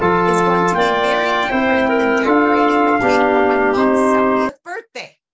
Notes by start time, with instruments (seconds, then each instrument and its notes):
0.00 tuba F3, trombone F4, clarinet A4, trumpet A5
0.74 tuba A#3, clarinet D5, trumpet G5
1.50 tuba C4, trombone E4, clarinet C5
1.88 clarinet A#4
2.25 tuba D4, trombone F4, clarinet A4, trumpet F5
3.01 tuba B3, trombone D4, clarinet G4
3.76 tuba C4, trombone D#4, trumpet C5